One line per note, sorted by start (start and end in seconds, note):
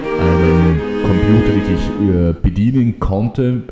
0.00 0.73 D#3
0.00 0.38 A#3
0.00 0.77 G4
0.00 0.72 A#4
0.38 0.57 B3
0.59 0.77 C#4
0.72 2.21 G#2
0.72 2.24 D#4
0.72 2.19 G#4
0.81 2.27 B3